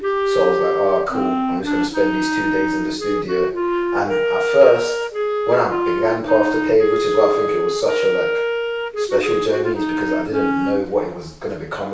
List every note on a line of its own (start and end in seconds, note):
0.00 1.08 G4
1.09 1.62 C4
1.62 1.89 D4
1.91 2.98 D#4
2.98 3.25 G#4
3.26 3.52 F#4
3.52 4.06 F4
4.06 5.11 A#4
5.11 5.65 G#4
5.68 6.22 F4
6.23 6.76 D#4
6.76 7.84 G#4
7.84 8.92 A#4
8.93 9.06 G#4
9.08 9.21 F#4
9.21 9.48 G#4
9.49 9.63 F#4
9.63 9.74 F4
9.74 10.28 D#4
10.29 10.83 C#4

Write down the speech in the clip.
So I was like, oh, cool, I'm just going to spend these two days in the studio. And at first, when I began Path to Pave, which is why I think it was such a like special journey, is because I didn't know what it was going to become.